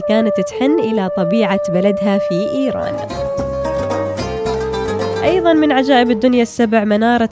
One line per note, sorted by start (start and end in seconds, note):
0.00 0.51 D5
0.51 1.04 A4
1.05 3.14 D5
3.14 4.19 C#5
4.20 6.30 A4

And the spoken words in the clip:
كانت تحن إلى طبيعة بلدها في إيران. أيضا من عجائب الدنيا السبع منارة